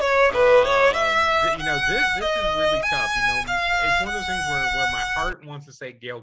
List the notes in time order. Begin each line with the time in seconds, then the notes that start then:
0.00 C#5
0.33 B4
0.64 C#5
0.93 E5
1.59 F#5
2.20 D#5
2.82 G#5
3.47 F5
4.05 F#5